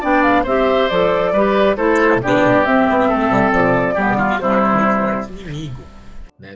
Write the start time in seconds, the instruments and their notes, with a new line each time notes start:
0.00 bassoon B3, clarinet D4, oboe D5, flute G5
0.23 flute F5
0.43 bassoon C4, clarinet G4, oboe C5, flute E5
0.88 bassoon F3, clarinet A4, flute D5
1.32 bassoon G3, clarinet G4, oboe B4
1.76 bassoon A3, clarinet E4, oboe A4, flute C5
2.22 bassoon B3, clarinet D4, oboe G4, flute D5
2.64 clarinet C4, bassoon C4, flute E5
2.89 bassoon B3
3.08 bassoon A3, oboe A4
3.30 bassoon G3
3.51 bassoon F3, flute D5
3.94 bassoon G3, clarinet B3, oboe G4
4.17 oboe F4
4.39 bassoon C3, clarinet G3, oboe E4, flute C5